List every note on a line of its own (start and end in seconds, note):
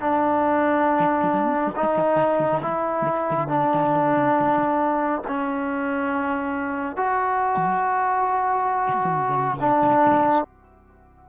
0.00 1.74 D4
1.75 2.61 D#4
2.61 3.47 E4
3.47 5.21 D4
5.28 6.96 C#4
6.96 9.57 F#4
9.60 10.44 D4